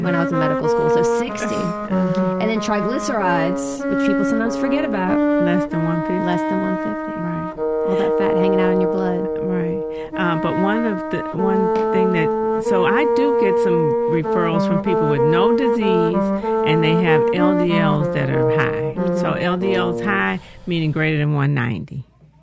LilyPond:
\new Staff \with { instrumentName = "bassoon" } { \time 4/4 \tempo 4 = 95 cis'8 c'8 ais4 gis4 fis4 | gis4 cis4 cis'4 cis4 | d'4 dis'2. | dis1 |
dis'2 a2 | ais2~ ais8 a8 g8 a8 | ais4 a8 g8 a4 ais8 d'8 | g8 f8 dis4 f4 ais,4 | }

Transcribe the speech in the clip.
when I was in medical school. So 60. And then triglycerides, which people sometimes forget about, Less than one fifty. less than 150. Right. All that fat hanging out in your blood. Right, um, but one of the one thing that so I do get some referrals from people with no disease and they have LDLs that are high. So LDLs high meaning greater than 190.